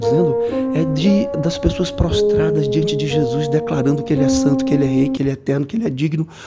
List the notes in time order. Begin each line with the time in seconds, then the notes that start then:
0.00 A#3
0.50 C4
1.03 C#4
2.07 G#3
3.09 A#3
4.15 C4